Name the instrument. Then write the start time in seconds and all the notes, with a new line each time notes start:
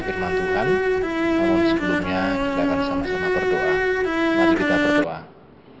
cello
0.00 F#4
1.02 E4
1.78 D4
2.02 C#4
3.03 F#4
4.04 E4
4.59 D4